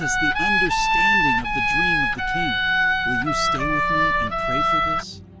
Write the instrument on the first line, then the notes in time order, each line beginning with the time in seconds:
oboe
0.00 F#5
0.34 G#5
0.69 A5
1.44 G#5
2.18 F#5
3.25 E5
3.58 D5
4.30 E5